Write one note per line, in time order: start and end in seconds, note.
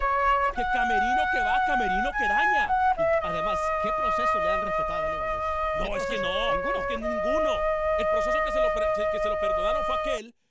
0.00 0.52 C#5
0.55 2.12 F#5
2.12 2.66 G#5
2.66 2.93 F#5
2.96 3.20 E5
3.20 5.88 D#5
5.92 6.99 C#5
7.00 10.18 D#5